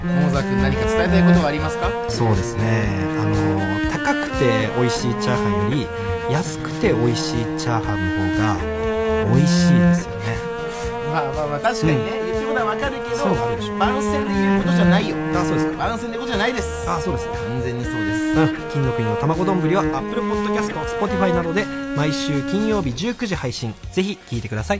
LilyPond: \new Staff \with { instrumentName = "cello" } { \time 4/4 \tempo 4 = 84 f8 g8 a8 f8 ais4 ais,4 | dis4 dis'8 d'8 c'8 ais8 gis4 | ais4 dis2 dis'4 | a4 f4 ais2 |
a2 ais4 gis4 | g8 f8 dis4 ais2~ | ais4 dis'4 ais4 dis4 | gis4 ais8 b8 cis'2 | }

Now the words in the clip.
桃沢くん何か伝えたいことはありますか？そうですね。あのー高くて美味しいチャーハンより安くて美味しいチャーハンの方が美味しいですよね。まあまあまあ確かにね、言ってることはわかるけどそういうのあるでしょ。番宣で言うことじゃないよ。あそうですか。番宣で言うことじゃないです。あそうですね。完全にそうです。うん。金の国の卵丼は Apple Podcast Spotify などで毎週金曜日19時配信。ぜひ聞いてください。